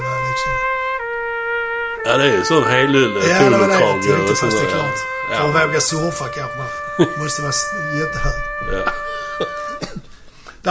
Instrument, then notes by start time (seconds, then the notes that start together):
trumpet
0.00 C5
0.98 A#4
1.97 A4
2.92 C5
5.88 D5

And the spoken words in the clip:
vara liksom... Ja, det är ju sån helylle, Ja, det var det jag tänkte fast det är klart. För att Ja. våga surfa kanske man måste vara jättehög. Ja. Det